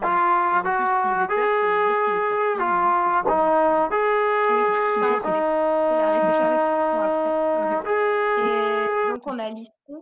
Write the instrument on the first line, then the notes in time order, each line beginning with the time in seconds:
trombone
0.03 F4
0.64 F#4
1.29 G#4
2.58 F4
3.28 D#4
3.90 G#4
5.23 D#4
7.85 G#4